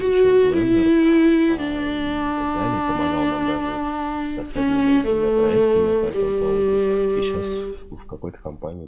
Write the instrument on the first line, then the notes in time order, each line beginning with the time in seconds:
viola
0.00 F#4
0.53 E4
1.58 D4
4.55 C#4
5.04 A3
6.14 G3